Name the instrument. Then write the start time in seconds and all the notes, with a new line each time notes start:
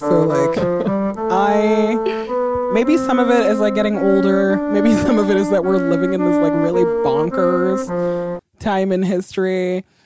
bassoon
0.00 D3
0.27 E3
0.57 F3
0.85 G3
1.15 A3
2.26 B3
2.82 C4
3.92 C#4
4.47 D4
5.61 C#4
6.17 D4
6.72 A#3
7.30 C4
7.87 F3